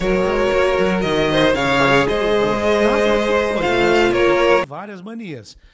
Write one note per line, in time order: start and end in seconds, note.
0.00 0.24 F#3
0.00 1.56 F#4
0.00 1.31 A#4
0.00 1.01 C#5
0.25 0.51 G#3
0.52 0.78 A#3
0.79 1.04 F#3
1.01 1.54 D#3
1.01 1.53 D#5
1.31 1.55 C5
1.54 2.06 C#3
1.54 3.60 G#4
1.54 2.07 C#5
1.54 2.06 F5
2.08 3.65 G#3
2.08 4.13 C5
2.08 3.61 D#5
3.60 4.11 A3
3.60 4.63 F4
3.60 4.12 F5
4.11 4.62 A#3
4.11 4.64 A#4
4.11 4.64 C#5